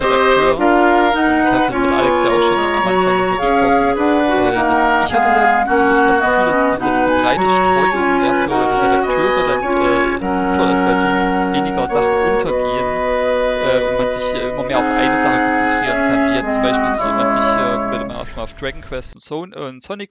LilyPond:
<<
  \new Staff \with { instrumentName = "flute" } { \time 4/4 \tempo 4 = 106 dis''4 f''4 fis''4 gis''4 | ais''2 f''4 fis''4~ | fis''4 f''4 fis''4 dis''4 | fis''8 gis''8 ais''4 gis''4 fis''4 |
gis''2 fis''2~ | fis''2 dis''2~ | dis''2 fis''2 | e''4 dis''4 cis''2 | }
  \new Staff \with { instrumentName = "oboe" } { \time 4/4 c''4 ais'4. b'8 cis''4~ | cis''2. b'4 | ais'4 gis'4 fis'2 | b'4 cis''4. b'8 ais'4 |
dis''4 cis''4 ais'2~ | ais'4 cis''4 b'2~ | b'2 gis'2~ | gis'4. fis'8 e'2 | }
  \new Staff \with { instrumentName = "clarinet" } { \time 4/4 g'4 f'4 dis'4 f'4~ | f'4 fis'4 gis'4. fis'8 | ais4 b4 cis'4 b8 cis'8 | dis'4 fis'4 f'4 fis'4~ |
fis'4 f'4 cis'2~ | cis'4 fis'2.~ | fis'2 dis'2 | cis'4 c'4 gis2 | }
  \new Staff \with { instrumentName = "bassoon" } { \time 4/4 c'4 d'4 dis'4 cis'8 b8 | ais8 gis8 fis4 cis'4 d'4 | dis'4 gis4 ais4 b4 | b,4 fis4 cis'4 dis'8 cis'8 |
b4 cis'4 fis2~ | fis4 ais4 b2~ | b2 c'2 | cis'4 gis4 cis2 | }
>>